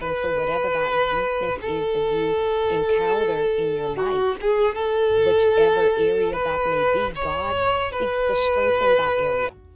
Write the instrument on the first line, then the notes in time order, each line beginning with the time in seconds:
violin
0.00 B4
1.61 A4
3.96 F#4
4.41 G#4
4.74 A4
6.32 B4
7.15 C#5
7.92 B4